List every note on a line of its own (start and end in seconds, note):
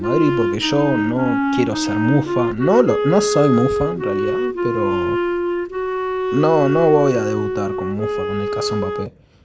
0.00 0.57 F4
0.58 1.14 D#4
1.14 1.69 C#4
1.69 2.24 D#4
2.24 2.53 F4
2.57 2.84 F#4
2.84 3.97 G#4
3.97 4.53 F#4
4.54 5.67 F4
5.70 7.96 F#4
7.96 9.06 G#4